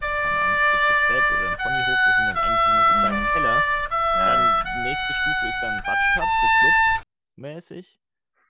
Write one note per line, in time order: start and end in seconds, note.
0.01 1.57 D5
1.58 2.34 F#5
2.34 3.11 E5
3.11 3.89 D5
3.90 4.64 E5
4.64 5.81 F#5
5.83 6.20 G5
6.20 6.98 A5